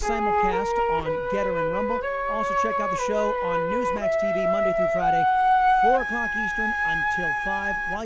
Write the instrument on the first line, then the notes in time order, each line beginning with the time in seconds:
flute
0.01 G#4
0.51 A#4
1.04 B4
2.01 C#5
2.98 B4
4.00 E5
5.00 F#5
5.96 G#5